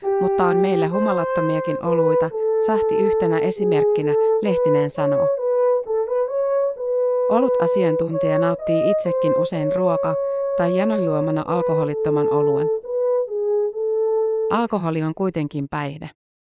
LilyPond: \new Staff \with { instrumentName = "horn" } { \time 4/4 \tempo 4 = 131 g'2 c''2 | b'4 a'2~ a'8. gis'16~ | gis'8. a'4 b'4 cis''4 b'16~ | b'8. a'8 b'8 cis''4 b'4~ b'16~ |
b'4.~ b'16 cis''4 dis''4 c''16~ | c''8. cis''2.~ cis''16~ | cis''4 b'4 a'2 | b'4 gis'4 a'2 | }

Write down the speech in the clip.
mutta on meillä humalattomiakin oluita, sahti yhtenä esimerkkinä, Lehtinen sanoo. Olut asiantuntija nauttii itsekin usein ruoka- tai janojuomana alkoholittoman oluen. Alkoholi on kuitenkin päihde.